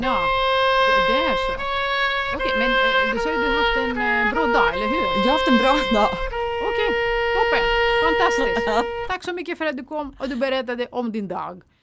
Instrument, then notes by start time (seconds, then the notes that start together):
oboe
0.02 C5
1.58 C#5
2.39 C5
3.15 A#4
3.95 G#4
4.33 A#4
4.72 C5
6.31 A#4